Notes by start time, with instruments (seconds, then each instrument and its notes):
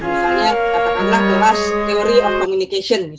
0.00 cello C#4, clarinet F4, oboe G#4, flute F5
0.24 cello C4
0.47 cello A#3, clarinet A#4, oboe C#5
0.96 cello G3, flute D#5
1.45 cello G#3, clarinet G#4
1.99 oboe C5
2.21 clarinet F#4